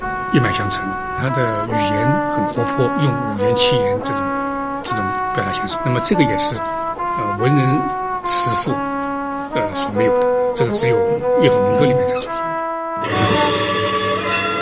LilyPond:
\new Staff \with { instrumentName = "trombone" } { \time 4/4 \tempo 4 = 142 fis'2. e'4 | d'2 cis'2 | b4. cis'2 fis'8~ | fis'4. e'4 d'4 e'8~ |
e'8 f'4 fis'2 f'8~ | f'8 cis'2 dis'8 cis'8 b8~ | b4 ais16 gis16 ais4 b4.~ | b4 e'2 fis'8 d'8 | }